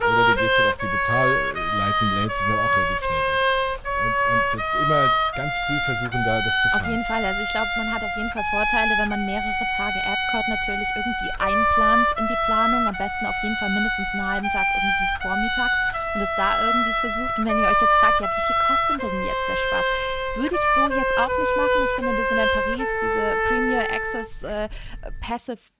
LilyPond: \new Staff \with { instrumentName = "oboe" } { \time 4/4 \tempo 4 = 79 ais'8 c''8 cis''4 dis''4 cis''4 | c''4 cis''4 dis''4 f''4 | fis''4 f''2 gis''4 | fis''2. d''4 |
e''4 fis''2 g''4 | fis''4 e''2 d''4 | e''4 c''2 d''8 c''8 | b'4 c''4 a'2 | }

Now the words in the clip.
Oder du gehst halt auf die Bezahl-Lightning Lanes, die sind aber auch relativ schnell weg. Und, und immer ganz früh versuchen, da das zu fahren. Auf jeden Fall. Also ich glaube, man hat auf jeden Fall Vorteile, wenn man mehrere Tage Epcot natürlich irgendwie einplant in die Planung. Am besten auf jeden Fall mindestens einen halben Tag irgendwie vormittags und es da irgendwie versucht. Und wenn ihr euch jetzt fragt, ja, wie viel kostet denn jetzt der Spaß? Würde ich so jetzt auch nicht machen. Ich finde Disneyland Paris, diese Premier Access äh, Passive